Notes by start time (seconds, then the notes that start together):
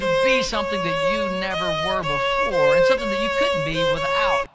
0.00 C5
0.52 C#5
1.50 D#5
2.03 C#5
2.51 C5
2.97 C#5
3.73 C5
3.95 C#5